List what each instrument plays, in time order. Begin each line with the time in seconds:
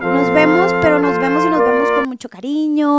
0.00 tuba F3, trombone C4, horn A4, trumpet F5
1.02 trombone F4, trumpet C5
1.55 tuba A#3, horn A#4, trumpet D5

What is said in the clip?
Nos vemos, pero nos vemos y nos vemos con mucho cariño.